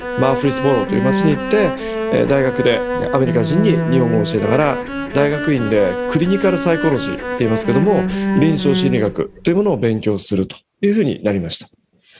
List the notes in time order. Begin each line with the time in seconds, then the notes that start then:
0.00 B3
0.44 C4
0.87 G3
1.34 C4
1.78 A3
2.30 B3
3.24 E3
4.37 A3
4.63 B3
4.87 C#4
5.11 A3
5.30 D4
5.58 C#4
5.74 B3
6.25 C#4
6.71 D4
6.95 C#4
7.21 B3
7.41 A3
7.64 G3
7.86 F#3
8.11 G3
8.57 F#3